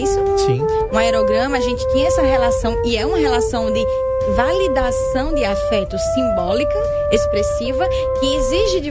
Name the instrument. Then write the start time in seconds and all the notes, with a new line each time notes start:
horn
0.00 G4
0.58 A4
0.89 C5
1.48 B4
1.77 C5
2.62 A#4
2.96 A4
3.52 C5
5.29 D5
5.90 E5
6.47 D5
7.64 C5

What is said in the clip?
isso? Sim. Um aerograma, a gente tinha essa relação e é uma relação de validação de afeto simbólica, expressiva, que exige de